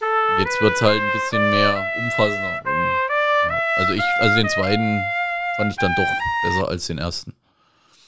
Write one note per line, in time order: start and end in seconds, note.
0.01 0.44 A4
0.44 0.87 B4
0.87 1.31 C5
1.32 1.75 D5
1.75 2.63 E5
2.65 3.08 C5
3.08 3.49 D5
3.49 3.93 E5
3.97 4.41 F5
4.43 4.63 D#5
4.63 5.73 F5
5.77 6.20 G5
6.20 6.61 A#5